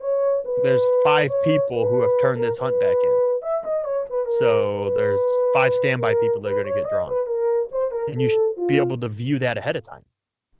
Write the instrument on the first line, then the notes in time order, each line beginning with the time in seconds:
horn
0.00 C#5
0.44 B4
1.27 C#5
1.72 B4
2.35 A#4
2.59 B4
3.42 E5
3.64 D#5
3.84 C#5
4.09 B4
4.25 A#4
4.73 B4
5.98 A#4
6.44 B4
6.63 C#5
6.84 D#5
7.07 B4
7.26 A#4
7.71 C5
7.91 A#4
8.16 A4
8.56 F4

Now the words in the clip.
there's five people who have turned this hunt back in. So there's five standby people that are going to get drawn. And you should be able to view that ahead of time.